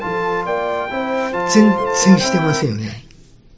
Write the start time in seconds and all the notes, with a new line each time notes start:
0.00 F3 F4 A4 A5
0.45 A#3 D5 G5
0.89 C4 E4 C5
1.32 F3 F4 A5
1.54 G3
1.77 A3 C6
1.85 A5
1.99 A#3
2.19 C4 E4 G5
2.46 A#4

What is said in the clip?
全然してませんよね。